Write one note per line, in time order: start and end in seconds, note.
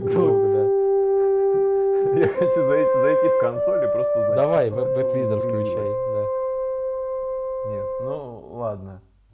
0.00 2.34 G4
2.34 3.51 C5
3.52 4.70 D5
4.70 8.21 C5